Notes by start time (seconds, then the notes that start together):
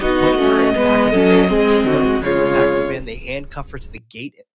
0.00 B3 D#4 F#4 D#5
0.36 A3 C#4
0.74 G#3 B3 B4
1.10 F#3 C#4 A4
1.47 G#3 C4 G#4
1.84 D3 F#4
2.04 G#3
2.20 C#3 G#3 F4 C#5